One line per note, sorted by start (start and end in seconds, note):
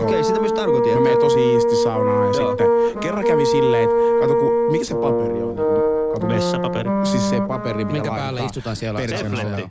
0.00 0.64 A3
0.64 1.91 A#3
1.91 2.56 B3
2.57 2.90 A#3
2.94 3.20 G#3
3.20 4.83 A#3
4.88 5.53 A#2
5.55 6.18 D#3
6.18 6.83 F3
6.83 7.49 G3
7.49 8.15 G#3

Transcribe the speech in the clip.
Okei, sitä myös tarkoitin. Mä menen tosi iisti saunaan ja Joo. sitten kerran kävi silleen, että kato kun, mikä se paperi on? Niin kuin, kato, kun, Vessapaperi. siis se paperi, mitä minkä päällä istutaan siellä. Pefletti.